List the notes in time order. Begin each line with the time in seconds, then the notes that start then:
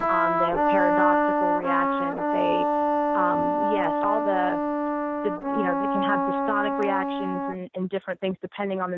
0.00 E4
0.55 D4
1.62 C#4
2.17 D4
5.41 C#4